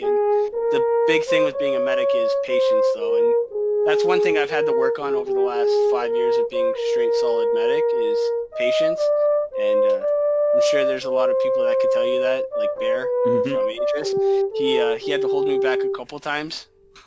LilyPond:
\new Staff \with { instrumentName = "horn" } { \time 4/4 \tempo 4 = 120 gis'4 ais'4. c''8 cis''4~ | cis''4 c''4 ais'4 gis'4~ | gis'4 ais'4 gis'8 g'8 gis'4 | ais'4 c''8 ais'2~ ais'8~ |
ais'4 dis''4 d''4 c''4 | d''2 c''2~ | c''4 d''8 c''8 b'4 c''8 d''8 | g'4 a'4 g'2 | }